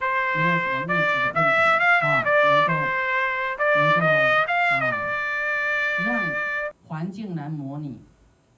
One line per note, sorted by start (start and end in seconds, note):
0.00 0.88 C5
0.88 1.32 D5
1.34 1.79 E5
1.79 2.01 F5
2.01 2.23 E5
2.24 2.68 D5
2.68 3.58 C5
3.58 4.00 D5
4.00 4.45 D#5
4.47 4.80 F5
4.80 4.91 D#5
4.91 6.70 D5